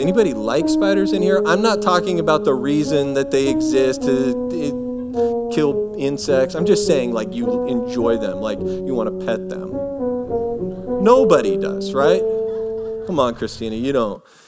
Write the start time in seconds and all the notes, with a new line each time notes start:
0.00 C#4
0.60 D#4
1.14 G#3
2.84 C#4
3.45 D#4
3.72 C#4
4.00 B3
5.14 A#3
5.69 G#3
6.28 F#3
6.58 G#3
6.83 F#3
7.42 B3
8.01 C#4
8.58 F#3
9.72 C#4
9.98 B3
10.29 A#3
10.59 F#3
10.87 B3
11.14 A3
11.42 G3
11.99 A3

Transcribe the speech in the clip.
Anybody like spiders in here? I'm not talking about the reason that they exist to kill insects. I'm just saying, like, you enjoy them, like, you want to pet them. Nobody does, right? Come on, Christina, you don't.